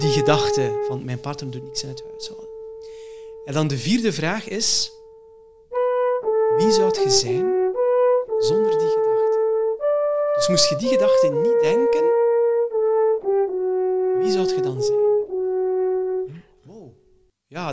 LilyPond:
\new Staff \with { instrumentName = "horn" } { \time 4/4 \tempo 4 = 118 gis'2 a'2~ | a'1~ | a'2.~ a'16 b'8.~ | b'16 a'4. g'8 fis'4 b'8.~ |
b'16 a'2. d''8.~ | d''4~ d''16 c''4 ais'4.~ ais'16~ | ais'4 a'4 g'8 fis'4.~ | fis'4 gis'4 fis'2 | }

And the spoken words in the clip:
die gedachte van mijn partner doet niks in het huishouden. En dan de vierde vraag is, wie zou je zijn zonder die gedachte? Dus moest je die gedachte niet denken, wie zou je dan zijn? Wow. Ja,